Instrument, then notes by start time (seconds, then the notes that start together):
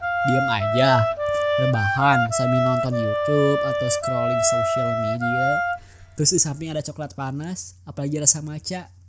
clarinet
0.00 F5
0.58 E5
1.16 D5
1.73 G5
1.98 F5
2.29 E5
2.90 D5
4.01 E5
5.19 F5